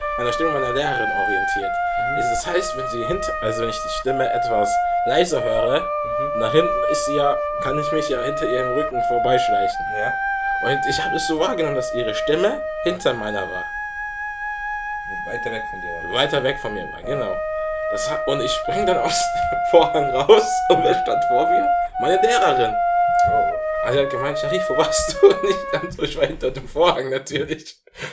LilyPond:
\new Staff \with { instrumentName = "flute" } { \time 4/4 \tempo 4 = 74 d''4 g''4 f''4 dis''4~ | dis''4 f''4. dis''8 d''4~ | d''2 dis''4 f''4 | g''2 dis''2 |
gis''1~ | gis''4 dis''2 f''4~ | f''4 fis''4 f''4 fis''4 | f''4 dis''8 cis''8 dis''4 cis''4 | }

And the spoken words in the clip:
an der Stimme meiner Lehrerin orientiert. Mhm. Das heißt, wenn sie hinter, also wenn ich die Stimme etwas leiser höre, Mhm. nach hinten ist sie ja, kann ich mich ja hinter ihrem Rücken vorbeischleichen. Ja. Und ich habe es so wahrgenommen, dass ihre Stimme hinter meiner war. Weiter weg von dir war. Weiter weg von mir war, Ja. genau. Das hat, und ich spring dann aus dem Vorhang raus und wer stand vor mir? Meine Lehrerin. Oh. Also sie hat gemeint, Sharif, wo warst du? Und ich dann so, ich war hinter dem Vorhang natürlich.